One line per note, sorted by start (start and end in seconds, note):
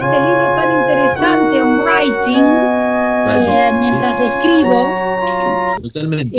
0.00 1.16 C#3
0.00 1.15 F4
0.00 0.58 C#5
0.00 1.15 G#5
0.59 1.17 C5
1.15 1.75 D#4
1.15 3.47 F#4
1.15 2.32 A#4
1.15 2.31 F#5
1.75 2.30 C#4
2.30 3.45 B3
2.30 3.47 D#5
2.30 4.63 G#5
3.47 4.62 C#4
3.47 4.60 F4
3.47 5.77 C#5
4.60 5.77 F#3
4.60 5.18 F#4
4.60 5.77 A#5
5.20 5.77 F4